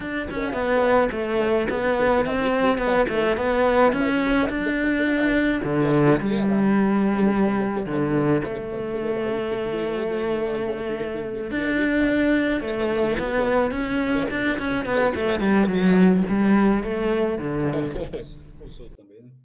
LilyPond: \new Staff \with { instrumentName = "cello" } { \time 4/4 \tempo 4 = 107 d'8 cis'8 b4 a4 b4 | c'4 b8 a8 b4 cis'4 | d'2 d4 g4~ | g2 d4 a4~ |
a1~ | a8 d'2 a4 b8~ | b8 cis'4 d'8 cis'8 b8 a8 g8 | fis4 g4 a4 d4 | }